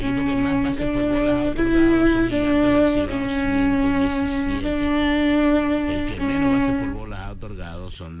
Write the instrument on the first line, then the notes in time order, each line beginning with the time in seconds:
viola
0.00 C#4
0.78 D4
1.57 E4
2.30 D4
3.09 C#4
4.62 D4
6.18 C#4